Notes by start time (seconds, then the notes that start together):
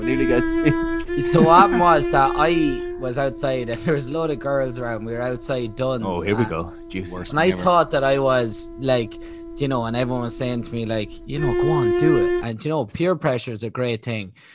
0.00 E4
1.07 F4
3.11 E4
11.38 F4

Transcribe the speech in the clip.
I nearly get sick. So what happened was that I was outside and there was a load of girls around. We were outside done. Oh, here we go. Juicy. And I Never. thought that I was like, you know, and everyone was saying to me, like, you know, go on, do it. And, you know, peer pressure is a great thing